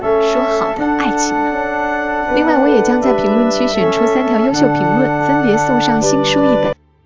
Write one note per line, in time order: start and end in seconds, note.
0.00 0.77 A3
0.00 0.76 C#4
0.00 2.25 A4
0.00 0.76 E5
0.76 3.76 D4
0.76 1.50 D4
0.76 3.01 F#5
1.50 2.25 C#4
2.26 2.63 B3
2.26 3.73 B4
2.63 3.00 A3
3.01 3.77 G3
3.01 4.51 E5
3.73 4.52 C#4
3.73 5.98 A4
3.79 4.50 A3
4.50 6.00 D3
4.50 6.73 D4
4.50 6.02 F#5
6.00 6.73 G3
6.00 6.73 B4
6.00 6.73 D5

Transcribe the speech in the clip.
《说好的爱情呢》。另外，我也将在评论区选出三条优秀评论，分别送上新书一本。